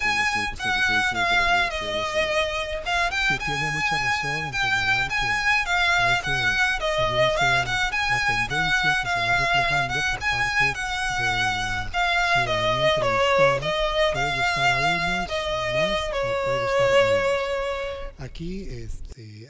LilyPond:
\new Staff \with { instrumentName = "violin" } { \time 4/4 \tempo 4 = 106 gis''4 fis''4 f''4 dis''4~ | dis''4 f''8 g''8 gis''2 | g''4 gis''4 f''4 fis''4 | dis''4 f''8 fis''8 gis''4 fis''4 |
f''4. fis''8 gis''4 fis''4~ | fis''4 f''4 dis''4 cis''4 | dis''4 f''2 dis''4~ | dis''8 cis''2.~ cis''8 | }